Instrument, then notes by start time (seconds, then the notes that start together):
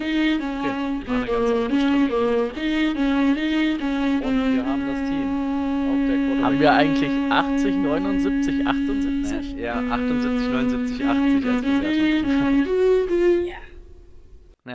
viola
0.00 D#4
0.39 C#4
1.07 B3
1.27 A#3
1.69 C#4
2.09 A#3
2.56 D#4
2.95 C#4
3.36 D#4
3.80 C#4
4.22 C4
4.64 C#4
9.72 B3
11.00 C#4
11.42 B3
11.63 C#4
11.82 D#4
12.23 C#4
12.65 F#4
13.08 F4